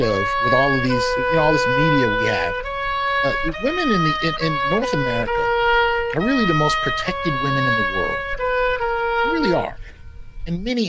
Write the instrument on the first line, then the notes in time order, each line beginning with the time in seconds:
oboe
0.00 C#5
0.88 B4
2.64 C#5
3.52 D#5
4.40 C#5
4.81 B4
5.26 A#4
6.20 D#5
7.05 C#5
8.38 B4
8.79 A#4